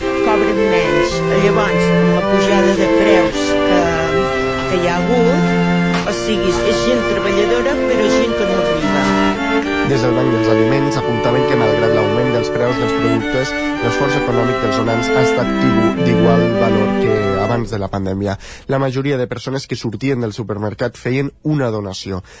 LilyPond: <<
  \new Staff \with { instrumentName = "violin" } { \time 4/4 \tempo 4 = 109 c''2. d''4~ | d''4 c''4 d''4 e''4~ | e''4 f''2 d''4~ | d''2 c''4 d''4 |
e''4 f''8 g''8 cis''2 | d''2. e''4 | fis''4 g''4 e''4 f''4 | e''4 d''2 e''4 | }
  \new Staff \with { instrumentName = "violin" } { \time 4/4 g'4 a'8 b'8 c''2 | b'4 a'4 g'2~ | g'4 a'2 f'4~ | f'1 |
ais'4 a'8 g'8 a'2~ | a'1~ | a'4 g'2 a'4 | e'4 a'4 g'2 | }
  \new Staff \with { instrumentName = "viola" } { \time 4/4 e'4. f'8 g'4 a'4 | g'8 f'8 e'4 d'4 c'4~ | c'2. ais4~ | ais2 c'4 ais4 |
d'4 cis'8 d'8 e'2 | fis'2. cis'4 | d'2 c'2~ | c'2 b4 g4 | }
  \new Staff \with { instrumentName = "cello" } { \time 4/4 c'8 b8 a4 e4 f4 | g4 a4 b4 c'4 | c4 f2 ais,4~ | ais,2 a4 ais4 |
g4 a8 ais8 a2 | d2. a4 | d'4 b4 c'4 a4 | g4 f4 g4 c4 | }
>>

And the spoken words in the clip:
cobren menys. Llavors, amb la pujada de preus que, que hi ha hagut, o sigui, és gent treballadora però gent que no arriba. Des del Banc dels Aliments apuntaven que malgrat l'augment dels preus dels productes, l'esforç econòmic dels donants ha estat d'igual valor que abans de la pandèmia. La majoria de persones que sortien del supermercat feien una donació.